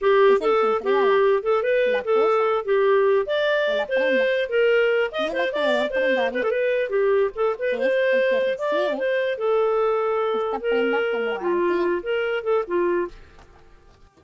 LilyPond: \new Staff \with { instrumentName = "clarinet" } { \time 4/4 \tempo 4 = 147 g'4 a'4 g'4. a'8 | b'4 a'4. g'4. | d''4. c''4. ais'4~ | ais'8 dis''8 c''8 d''4 c''4 b'16 a'16 |
b'4 g'4 a'8 b'8 c''4~ | c''4 d''4 c''4 a'4~ | a'2 ais'2 | f'4. ais'4 a'8 f'4 | }